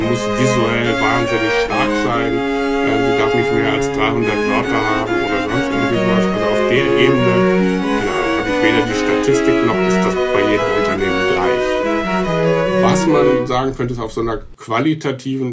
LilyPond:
<<
  \new Staff \with { instrumentName = "violin" } { \time 4/4 \tempo 4 = 142 dis''2 f''4 g''4 | gis''8 fis''8 f''2.~ | f''2 gis''4 fis''4 | f''4 fis''8 f''8 dis''2 |
cis''2 fis''2~ | fis''2 e''2 | dis''4 e''4 fis''4 dis''4 | e''4 dis''8 cis''4. b'4 | }
  \new Staff \with { instrumentName = "violin" } { \time 4/4 c''2 cis''2 | c''4 gis'2.~ | gis'1~ | gis'4 cis''2 c''4 |
gis'4 ais'4. b'8 cis''4 | b'4 gis'2 ais'4 | b'2 cis''4 b'4~ | b'8 ais'8 b'4. ais'8 fis'4 | }
  \new Staff \with { instrumentName = "viola" } { \time 4/4 gis'2. ais'4 | dis'4 cis'2.~ | cis'2 dis'8 c'8 cis'8 dis'8 | f'8 dis'8 cis'4 ais'4 gis'8 fis'8 |
f'4 fis'4 cis'4 fis'8 e'8 | d'4 dis'4 e'4 fis'4~ | fis'4 gis'4 fis'2 | e'8 fis'8 gis'4 fis'8. e'16 dis'4 | }
  \new Staff \with { instrumentName = "cello" } { \time 4/4 gis2 cis'4 ais4 | gis4 cis'2. | cis2 gis4 ais8 c'8 | cis'8 c'8 ais8 gis8 fis4 gis4 |
cis4 fis4. gis8 ais4 | b4 c'4 cis'4 fis4 | b4 ais8 gis8 ais4 b8 dis'8 | gis8 fis8 e4 fis4 b,4 | }
>>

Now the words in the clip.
muss visuell wahnsinnig stark sein. Äh, sie darf nicht mehr als 300 Wörter haben oder sonst irgendwie sowas. Also auf der Ebene, keine Ahnung, habe ich weder die Statistik noch ist das bei jedem Unternehmen gleich. Was man sagen könnte, ist auf so einer qualitativen,